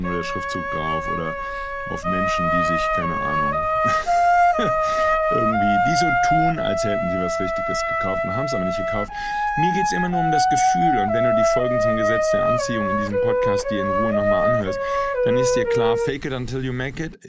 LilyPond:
\new Staff \with { instrumentName = "flute" } { \time 4/4 \tempo 4 = 119 cis''1 | dis''2 cis''4 dis''4 | f''4 dis''2 f''4~ | f''4 e''2.~ |
e''2 gis''2 | fis''2 e''4 dis''4~ | dis''4 cis''4 b'4 cis''4 | dis''4 cis''4 b'4 ais'4 | }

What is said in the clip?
nur der Schriftzug drauf oder auf Menschen, die sich, keine Ahnung, irgendwie, die so tun, als hätten sie was Richtiges gekauft und haben es aber nicht gekauft. Mir geht's immer nur um das Gefühl und wenn du die Folgen zum Gesetz der Anziehung in diesem Podcast dir in Ruhe nochmal anhörst, dann ist dir klar, fake it until you make it,